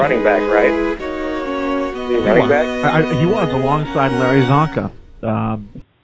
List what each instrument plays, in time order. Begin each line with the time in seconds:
0.00 cello G#3, viola D#4, violin G#4 B4
0.49 viola E4
0.98 cello A#3, viola D#4, violin F#4 C#5
1.44 viola C#4
1.93 cello B3, viola B3, violin D#5
3.37 violin G#4
3.82 cello A#3, viola C#4, violin A#4 F#5